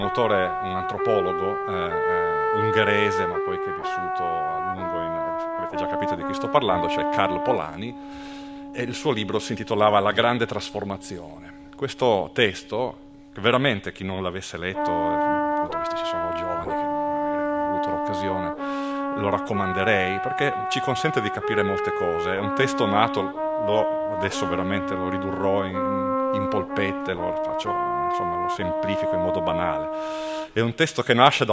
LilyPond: \new Staff \with { instrumentName = "trombone" } { \time 4/4 \tempo 4 = 63 fis'4 g'4 a'4. g'8 | fis'4 e'4 d'8 cis'8 d'4 | cis'1~ | cis'2.~ cis'8 d'8~ |
d'8 e'4 d'2 cis'8~ | cis'8 fis'2 gis'4 cis'8~ | cis'8 dis'4 cis'4. c'4 | cis'8 dis'8 f'4 dis'2 | }